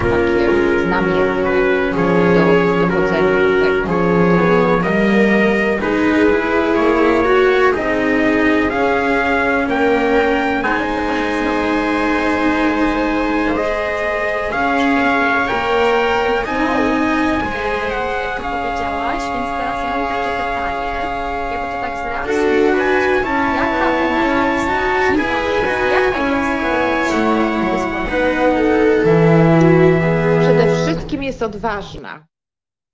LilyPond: <<
  \new Staff \with { instrumentName = "trumpet" } { \time 4/4 \tempo 4 = 62 ais'4. b'8 cis''4 ais'4 | cis''4 dis''4 b'4 cis''4 | dis''4 f''4 g''4 gis''4~ | gis''2 dis''4 f''4 |
g''4 gis''4. fis''8 f''4~ | f''2. fis''8 gis''8 | a''2 gis''2 | fis''2 e''2 | }
  \new Staff \with { instrumentName = "viola" } { \time 4/4 f'4 fis'4 gis'4 fis'4 | gis'4 ais'4 gis'4. fis'8 | gis'2 ais'4 c''4~ | c''2. cis''4~ |
cis''4 dis''4 c''4 cis''4~ | cis''2. a'8 b'8 | cis''2 b'4 cis''4~ | cis''4 b'8 a'4 fis'8 gis'4 | }
  \new Staff \with { instrumentName = "cello" } { \time 4/4 cis'1~ | cis'8 b8 ais4 dis'8 e'4 fis'8 | dis'4 cis'2 dis'4~ | dis'2 gis'2 |
ais'4 dis'4 gis'2~ | gis'2. fis'4 | e'4. fis'8 gis'8 fis'8 e'4~ | e'4 dis'4 e'4 b4 | }
  \new Staff \with { instrumentName = "double bass" } { \time 4/4 ais8 gis8 fis4 f4 fis4 | f4 g4 gis4 ais4 | c'4 cis'4 ais4 gis4~ | gis2. cis'4 |
ais4 c'4 gis4 cis'4~ | cis'2. d'4 | cis'8 b8 cis'8 dis'8 e'8 dis'8 cis'8 b8 | a8 fis8 b4 e2 | }
>>